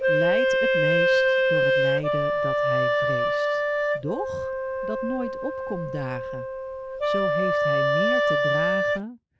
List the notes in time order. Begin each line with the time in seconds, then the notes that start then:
0.00 C5
2.02 D5
4.00 C5
6.99 D5